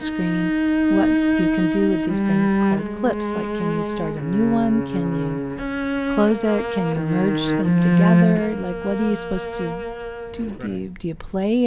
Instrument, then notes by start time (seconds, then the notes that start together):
cello
0.00 D#4
2.09 G3
2.78 G#3
4.19 C#3
5.58 C#4
6.28 A#3
6.96 D#3
7.65 F3
8.38 A#3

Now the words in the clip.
screen what you can do with these things called clips. Like, can you start a new one? Can you close it? Can you merge them together? Like, what are you supposed to do? Do, right. you, do you play